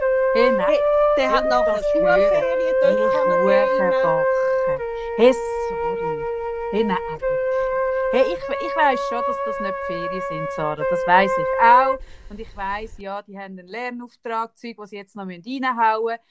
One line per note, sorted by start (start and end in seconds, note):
0.00 0.59 C5
0.59 1.19 D5
1.19 1.79 D#5
1.80 2.40 D5
2.41 4.77 C5
4.77 7.17 A#4
7.21 8.39 C5
8.39 10.79 C#5
10.79 11.99 C5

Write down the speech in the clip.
Hey, nein. Hey, der hat nachher Schulferien, dort kann er gehen. Hey, sorry. Hey, nein, auch wirklich. Hey, ich, ich weiß schon, dass das nicht Ferien sind, Sarah. Das weiß ich auch. Und ich weiß, ja, die haben einen Lernauftrag, Zeug, was sie jetzt noch reinhauen müssen.